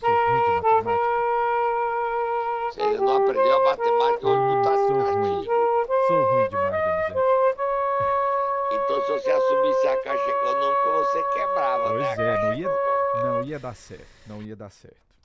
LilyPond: \new Staff \with { instrumentName = "saxophone" } { \time 4/4 \tempo 4 = 143 ais'4. a'8 ais'2~ | ais'2~ ais'8 gis'8 g'4 | c''4 ais'4 g'2~ | g'4 ais'4 c''4. cis''8 |
dis''4 c''4 cis''2~ | cis''2 c''2 | cis''1~ | cis''4 dis''4 cis''2 | }